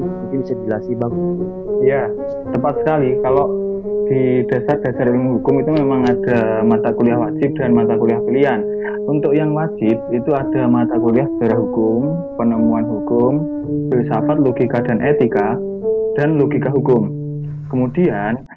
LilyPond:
\new Staff \with { instrumentName = "tuba" } { \time 4/4 \tempo 4 = 110 fis2 f8 fis8 gis4 | cis'8 c'8 ais8 gis8 g4 gis4~ | gis4 cis'8 c'8 ais8 gis8 g4 | gis4 dis4 gis2~ |
gis2 cis'4 dis'4 | e'4 b4 cis'4 d'4~ | d'4 d4 d'8 cis'8 b8 a8 | g4 a4 d2 | }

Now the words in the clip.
Mungkin bisa dijelasin Bang. Ya, tepat sekali. Kalau di dasar-dasar ilmu hukum itu memang ada mata kuliah wajib dan mata kuliah pilihan. Untuk yang wajib itu ada mata kuliah sejarah hukum, penemuan hukum, filsafat, logika dan etika, dan logika hukum. Kemudian